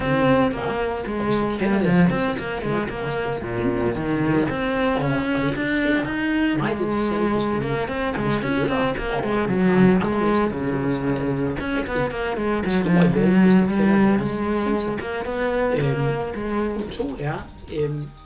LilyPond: \new Staff \with { instrumentName = "cello" } { \time 4/4 \tempo 4 = 114 c'4 ais4 gis4 g8 f8 | c'8 ais8 gis8 ais4 ais,4 dis8~ | dis8 c'4 cis'4 d'4 dis'8~ | dis'8 gis2 ais8 c'8 gis8 |
cis'8 c'8 ais8 gis8 fis4 gis4 | cis2 cis'8 b8 ais8 gis8 | fis8 f8 fis4 g4 gis4~ | gis8 ais8 b4 ais4 gis4 | }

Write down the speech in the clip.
egentlig med at gøre. Og hvis du kender deres sensor, så kender du også deres indgangskanaler. Og, og det er især meget interessant, hvis du er måske leder, og du har nogle andre mennesker, du leder, så er det faktisk rigtig stor hjælp, hvis du kender deres sensor. Øhm, punkt 2 er, øhm,